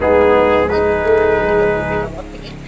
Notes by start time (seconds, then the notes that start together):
0.00 G#3 B3 D#4 G#4
0.68 D#4 G#4 B4
1.03 A3
1.40 G#3